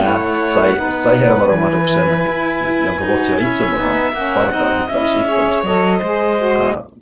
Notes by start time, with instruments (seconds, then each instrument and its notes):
0.00 cello A3, saxophone E4, violin C#5, clarinet F#5
0.75 cello B3, saxophone D#4, violin B4
1.48 cello E3, saxophone E4, clarinet G#5
2.27 cello E4
3.00 cello D#4, saxophone F#4
3.38 cello C#4, saxophone E4, violin E5
3.76 cello B3, saxophone D#4
4.12 cello A#3, saxophone C#4, clarinet F#5
4.50 cello C4, saxophone D#4, violin D#5
4.87 cello C#4, saxophone E4, clarinet E5
5.26 saxophone G#4, violin C#5
5.62 cello F#3, saxophone A4, clarinet D#5
5.98 cello G#3, saxophone G#4, violin C5
6.37 saxophone F#4